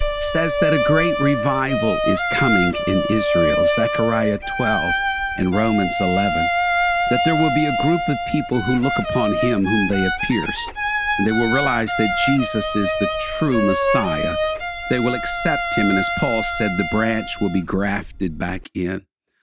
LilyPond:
\new Staff \with { instrumentName = "violin" } { \time 4/4 \tempo 4 = 109 d''2. dis''4 | f''4 d''2. | g''2 f''2~ | f''2.~ f''8 fis''8 |
f''8 dis''4 gis''8 fis''8 gis''16 ais''16 gis''16 ais''16 gis''8~ | gis''8 fis''4 f''4 dis''4.~ | dis''8 cis''4 dis''4 f''4.~ | f''1 | }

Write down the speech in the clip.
says that a great revival is coming in Israel, Zechariah 12 and Romans 11, that there will be a group of people who look upon him whom they have pierced, and they will realize that Jesus is the true Messiah. They will accept him, and as Paul said, the branch will be grafted back in.